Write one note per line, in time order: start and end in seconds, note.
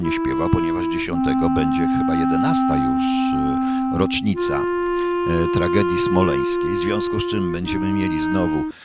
0.00 1.07 E4
1.07 4.33 C4
4.33 7.60 F4
7.62 8.71 D#4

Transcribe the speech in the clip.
nie śpiewał, ponieważ dziesiątego będzie chyba jedenasta już y, rocznica tragedii smoleńskiej, w związku z czym będziemy mieli znowu,